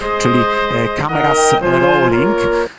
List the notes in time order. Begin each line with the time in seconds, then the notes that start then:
0.00 G#3 G#4 C5 D#5
1.06 D#3 A#4 D#5 F#5
1.35 G5
1.60 F3 F4 C5 G#5
2.10 A#3 A#4 C#5